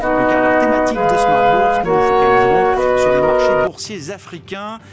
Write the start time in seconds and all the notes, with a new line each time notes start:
0.00 B3 D#4 F#4 D#5
0.92 G#3 G#4 B4 F5
1.84 A#3 F#4 C#5 F#5
2.74 B3 B4 D#5
3.21 A#4